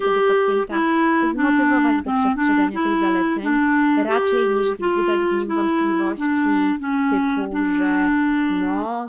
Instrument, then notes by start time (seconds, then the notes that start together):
clarinet
0.00 G4
0.70 E4
1.35 D4
2.04 C4
2.35 D4
2.73 E4
3.41 D4
4.07 G4
4.79 F4
5.46 E4
6.17 D4
6.79 C#4
7.52 D4